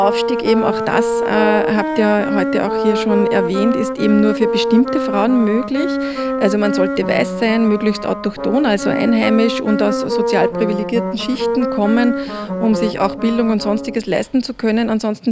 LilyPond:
\new Staff \with { instrumentName = "bassoon" } { \time 4/4 \tempo 4 = 137 ais4 a4 ais4 dis4 | dis'4 cis'4 a4 ais4 | c'4 cis'4 ais4 c'4 | gis4 cis'4 c'4 cis'4 |
fis4 gis2 cis4 | cis'4 c'4 cis'8 c'8 ais4 | f4 fis8 gis8 ais8 c'8 cis'4 | gis8 fis8 f8 cis8 gis4 cis4 | }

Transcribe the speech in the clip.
Aufstieg eben, auch das äh, habt ihr heute auch hier schon erwähnt, ist eben nur für bestimmte Frauen möglich. Also man sollte weiß sein, möglichst autochton, also einheimisch und aus sozial privilegierten Schichten kommen, um sich auch Bildung und sonstiges leisten zu können. Ansonsten